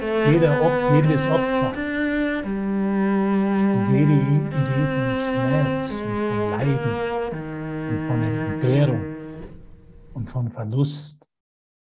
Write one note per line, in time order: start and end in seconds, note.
0.00 0.34 A3
0.34 1.03 B3
1.04 1.73 C4
1.74 2.44 D4
2.44 4.51 G3
4.51 5.89 C4
5.89 6.59 G#3
6.63 7.31 A#3
7.31 9.41 D#3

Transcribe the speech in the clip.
jeder Op jedes Opfer und jede Idee von Schmerz und von Leiden und von Entbehrung und von Verlust